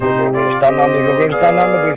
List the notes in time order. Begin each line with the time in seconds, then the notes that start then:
0.00 C3 D#4 G4 C5
0.33 F4 D5
0.64 C4 G4 C5 D#5
1.30 B3 G#4 D5 F5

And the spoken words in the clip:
porque lo que le están dando es lo que le están dando, pues